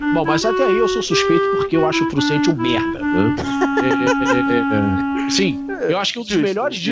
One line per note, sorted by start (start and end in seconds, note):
0.00 0.21 D4
0.22 0.40 E4
0.40 1.04 F#4
1.08 1.70 G4
1.70 1.89 F#4
1.89 2.10 E4
2.14 2.54 D4
2.54 2.97 E4
2.97 3.39 D4
3.39 5.81 C#4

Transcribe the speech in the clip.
Bom, mas até aí eu sou suspeito porque eu acho o Frucente um merda, né? É, é, é, é. Sim, eu acho que um dos Justo, melhores justo.